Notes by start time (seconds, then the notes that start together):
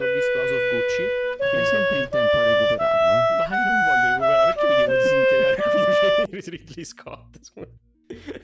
0.00 B4
1.39 C#5
2.11 D5
2.78 E5
3.50 F#5
4.20 E5
4.55 D5
4.87 C5
5.58 D5